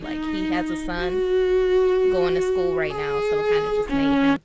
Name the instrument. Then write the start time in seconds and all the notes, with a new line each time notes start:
viola
0.03 D#4
0.97 F#4
2.89 G#4
3.89 C#4